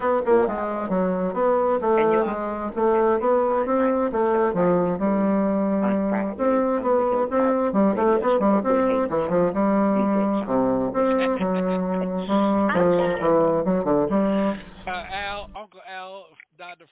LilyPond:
\new Staff \with { instrumentName = "bassoon" } { \time 4/4 \tempo 4 = 132 b8 ais8 gis4 fis4 b4 | a4 gis4 a4 b4 | c'4 a4 f4 g4~ | g2 c'4 b4 |
c'4 g8 a8 b8 g8 c'4 | e8 f8 g2 c4 | c'4 fis2 g4 | f4 e4 fis8 d8 g4 | }